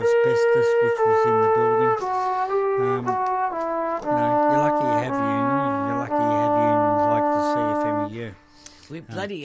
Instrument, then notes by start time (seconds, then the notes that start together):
trombone
0.00 A#4
0.97 A4
2.00 F#4
2.49 G4
3.06 F#4
3.51 E4
4.03 D4
5.08 C#4
6.08 D4